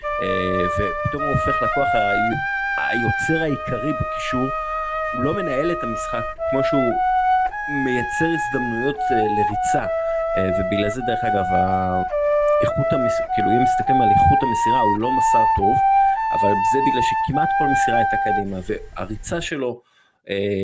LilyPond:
\new Staff \with { instrumentName = "flute" } { \time 4/4 \tempo 4 = 104 d''2 dis''4 f''4 | g''2 dis''2~ | dis''2. e''4 | fis''4 gis''2~ gis''8 fis''8 |
gis''8 fis''8 e''2 fis''4~ | fis''4 d''4 e''4 fis''4 | g''4 ais''4 a''4 g''4 | a''2 g''2 | }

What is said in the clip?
אה, ופתאום הוא הופך לכוח היוצר העיקרי בקישור, הוא לא מנהל את המשחק כמו שהוא מייצר הזדמנויות אה, לריצה, אה, ובגלל זה דרך אגב, איכות המס... כאילו אם מסתכלים על איכות המסירה הוא לא מסר טוב, אבל זה בגלל שכמעט כל מסירה הייתה קדימה, והריצה שלו